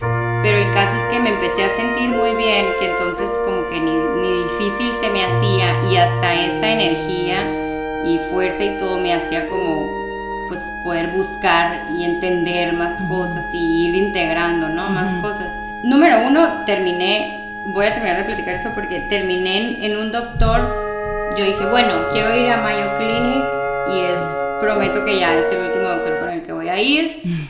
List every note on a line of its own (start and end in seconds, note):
0.00 1.05 A#2
0.00 6.31 F4
0.00 2.08 A#4
0.00 1.55 D5
1.05 2.10 A#3
1.55 2.08 D#5
2.08 3.16 A3
2.08 3.13 C5
2.08 3.16 F5
3.16 5.26 A#3
3.16 10.53 A#4
3.16 6.32 D5
5.26 6.30 A#2
6.30 7.35 D#3
6.30 20.52 D#4
6.30 9.47 G5
7.39 9.48 D#4
9.47 10.52 G3
9.47 10.52 A#5
10.52 22.10 G#3
10.52 21.58 C5
10.52 20.52 G#5
20.53 25.24 G#4
20.53 21.56 D#5
21.56 26.30 C#5
21.56 25.25 F5
22.10 24.20 C#3
24.20 24.72 C#4
24.73 25.26 C4
25.24 26.30 A#3
25.24 26.29 A#4
25.24 26.30 F#5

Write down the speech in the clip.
Pero el caso es que me empecé a sentir muy bien, que entonces como que ni, ni difícil se me hacía y hasta esa energía y fuerza y todo me hacía como pues poder buscar y entender más cosas y ir integrando, ¿no? Más cosas. Número uno, terminé, voy a terminar de platicar eso porque terminé en, un doctor, yo dije, bueno, quiero ir a Mayo Clinic y es, prometo que ya es el último doctor con el que voy a ir.